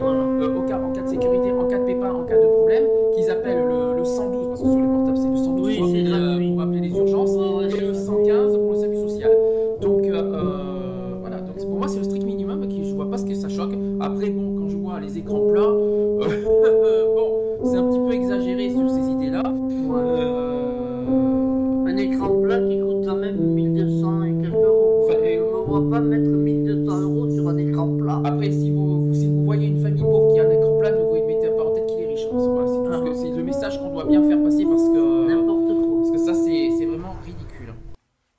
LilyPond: \new Staff \with { instrumentName = "tuba" } { \time 4/4 \tempo 4 = 52 c'4 b4 a4 b4 | c'4 f4 g4 gis4 | a8 g8 fis4 g2~ | g4~ g16 gis4 a4 b8.~ |
b16 c'4 b4 c'4 g8.~ | g16 e4 a4 d4.~ d16~ | d2 a2 | b4 cis'8 d'8 e'2 | }